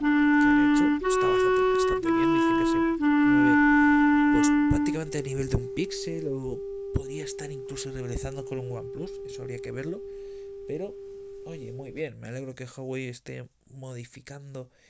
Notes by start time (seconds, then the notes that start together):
0.00 D4
1.00 F#4
2.01 E4
2.98 D4
4.98 G4